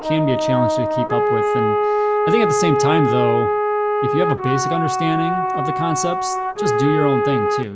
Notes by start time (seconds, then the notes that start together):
0.00 D#4
1.09 G#4
4.37 F#4
6.56 G#4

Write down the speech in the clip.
can be a challenge to keep up with, and I think at the same time though, if you have a basic understanding of the concepts, just do your own thing too.